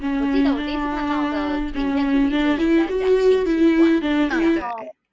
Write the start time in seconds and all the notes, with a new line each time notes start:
0.00 C#4
0.56 D4
1.74 C#4
2.31 D4
2.58 E4
2.88 F#4
3.45 E4
4.01 D4
4.31 E4